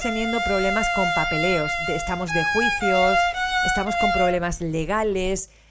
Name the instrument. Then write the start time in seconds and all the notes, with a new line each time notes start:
violin
0.00 F5
2.28 G#5
2.80 F5
3.34 F#5
3.86 F5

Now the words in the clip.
teniendo problemas con papeleos, estamos de juicios, estamos con problemas legales,